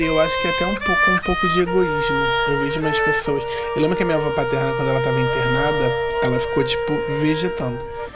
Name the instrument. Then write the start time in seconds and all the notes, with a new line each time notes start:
oboe
0.00 C5
0.79 D5
1.22 D#5
1.65 A#4
2.81 A4
3.24 A#4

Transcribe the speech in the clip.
E eu acho que é até um pouco um pouco de egoísmo. Eu vejo mais pessoas. Eu lembro que a minha avó paterna, quando ela estava internada, ela ficou tipo vegetando.